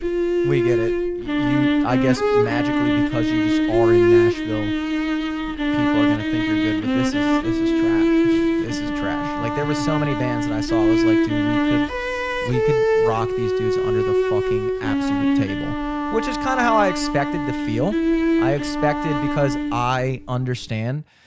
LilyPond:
\new Staff \with { instrumentName = "viola" } { \time 4/4 \tempo 4 = 97 f'2 d'4 c'8 gis'8 | d'4 dis'4 f'4 dis'4~ | dis'4 d'4 dis'4 c'8 d'8 | e'2 d'2~ |
d'4~ d'16 e'4 d'4 b'8.~ | b'16 a'4 fis'2~ fis'8. | cis'4 d'2.~ | d'4 e'4 d'2 | }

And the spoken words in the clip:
we get it. You i guess magically because you just are in nashville people are gonna think you're good but this is this is trash. This is trash. Like there were so many bands that i saw i was like dude we could we could rock these dudes under the fucking absolute table which is kind of how i expected to feel. I expected because i understand